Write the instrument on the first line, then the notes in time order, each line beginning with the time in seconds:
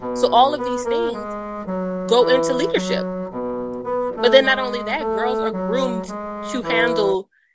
bassoon
0.00 B2
0.57 B3
0.84 A#3
1.12 G#3
1.66 F#3
2.18 E3
2.75 F#3
3.30 B2
3.83 B3
4.16 A3
4.41 G#3
4.99 A3
5.51 F#3
6.07 G#3
6.62 E3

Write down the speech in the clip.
So all of these things go into leadership. But then not only that, girls are groomed to handle,